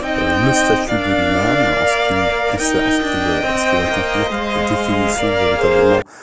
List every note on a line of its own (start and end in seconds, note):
0.00 0.86 C4
0.00 0.87 D#4
0.00 0.88 D#5
0.00 0.87 G5
0.87 1.73 D4
0.87 3.43 A#4
0.87 2.59 D5
0.87 2.57 F5
1.73 2.58 A#3
2.57 3.01 D#4
2.57 5.16 D#5
2.57 4.29 G5
3.02 3.43 D4
3.43 3.86 C4
3.43 5.15 C5
3.89 4.30 A#3
4.30 5.15 G#3
4.30 6.02 F5
5.16 6.01 A#3
5.16 5.56 A#4
5.16 5.59 D5
5.56 5.98 G#4
5.56 6.02 C5